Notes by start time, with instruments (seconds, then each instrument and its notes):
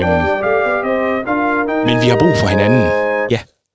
0.00 tuba A#3, trombone D4, horn D5, trumpet G5
0.22 tuba G3
0.39 tuba A3, trombone G4, trumpet F5
0.64 tuba B3
0.82 tuba C4, horn C5, trumpet D#5
1.25 tuba D4, trombone F4, horn A#4, trumpet F5
1.66 trombone D#4, tuba D#4, trumpet G5
1.85 trumpet G#5
2.06 tuba G3, trumpet A#5
2.48 tuba G#3, horn C5, trumpet G#5